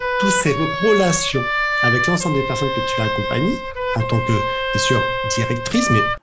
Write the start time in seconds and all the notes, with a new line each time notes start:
0.00 B4
0.44 C#5
1.32 D5
2.19 C5
3.75 B4
3.98 C5
5.72 D5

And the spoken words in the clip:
toutes ces relations avec l'ensemble des personnes que tu as accompagnées, en tant que, bien sûr, directrice, mais